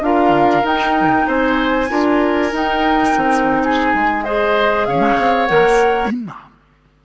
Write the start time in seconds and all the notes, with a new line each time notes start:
0.00 D4 F4 A#4 F5
0.62 D#4 G5
1.27 C4 C5 G#5
1.88 D4 F4 A#4
2.52 D#4 G5
3.16 C4
3.63 G#4 G#5
3.94 G#3
4.24 G#4 C5 D#5
4.85 C#4 C#5 F5
5.18 C4
5.45 A#3 A#4 F#5